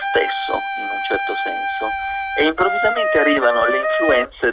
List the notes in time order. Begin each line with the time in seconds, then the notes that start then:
0.00 G5
2.56 F5
2.95 D#5
3.40 D5
3.82 D#5